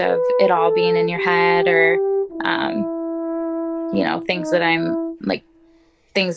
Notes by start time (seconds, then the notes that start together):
0.00 B4
0.54 A4
1.14 G4
2.29 E4
4.32 D#4
4.60 E4